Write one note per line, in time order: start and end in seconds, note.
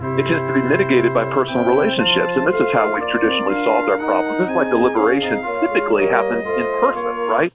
0.00 1.49 C3
0.00 1.97 E4
0.00 1.51 G4
0.00 1.47 C5
1.47 1.98 C4
1.47 2.98 C5
1.47 1.97 G5
1.97 2.49 F3
1.97 3.96 F4
1.97 2.48 A5
2.51 2.96 A3
2.51 3.00 F5
2.96 3.21 A#3
2.96 4.46 A#4
2.96 3.49 D5
3.25 3.48 C4
3.48 3.97 D4
3.48 3.99 F5
3.97 4.46 D#4
3.97 4.96 D#4
3.97 4.48 F#5
4.46 4.96 C4
4.46 5.44 G#4
4.46 4.96 G#5
4.96 5.21 C#4
4.96 5.95 F5
5.21 5.45 C4
5.21 5.43 D#4
5.43 5.69 A#3
5.43 5.92 F4
5.43 6.43 C#5
5.69 5.94 G#3
5.97 6.44 G3
5.97 6.45 A#3
5.97 6.95 D#5
6.44 6.93 A3
6.44 7.44 F4
6.44 6.95 C5
6.93 7.43 A#3
6.93 7.44 A#4
6.93 7.44 C#5